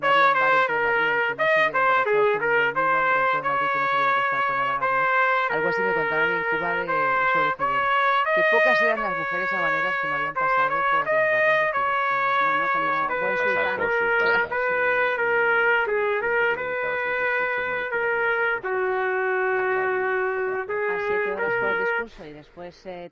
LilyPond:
\new Staff \with { instrumentName = "trumpet" } { \time 4/4 \tempo 4 = 87 cis''8 c''8 ais'4 dis''8 c''8 gis'8 ais'8 | c''4 cis''2 c''4 | ais'2 c''4 cis''4 | dis''4 cis''2 c''8 cis''8 |
dis''4 cis''2 b'4 | ais'4 b'4 ais'4 gis'8 ais'8 | b'2 ais'4 fis'4~ | fis'2 gis'4 ais'4 | }